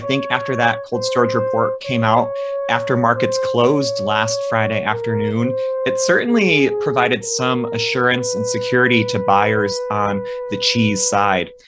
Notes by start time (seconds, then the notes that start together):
0.00 C#5
0.92 C5
1.82 C#5
3.13 C5
3.60 C#5
4.90 A#4
5.36 C5
6.24 G#4
7.19 A#4
8.07 B4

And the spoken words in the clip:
think after that cold storage report came out, after markets closed last Friday afternoon, it certainly provided some assurance and security to buyers on the cheese side.